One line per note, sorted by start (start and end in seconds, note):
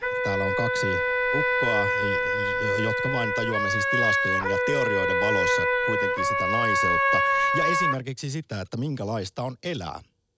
0.02 3.53 B4
3.53 4.41 C#5
4.44 6.16 B4
6.16 7.93 C#5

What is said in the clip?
täällä on kaksi ukkoa, jotka vain tajuamme siis tilastojen ja teorioiden valossa kuitenkin sitä naiseutta. Ja esimerkiksi sitä, että minkälaista on elää